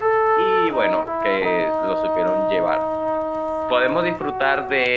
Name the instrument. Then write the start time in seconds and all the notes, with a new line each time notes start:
trombone
0.00 A4
0.71 D#4
1.06 E4
1.43 D#4
4.20 F#4